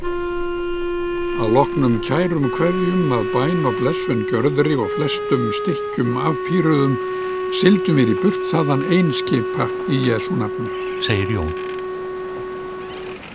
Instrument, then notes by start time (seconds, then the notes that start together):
clarinet
0.01 F4
2.39 F#4
4.79 G#4
6.00 F#4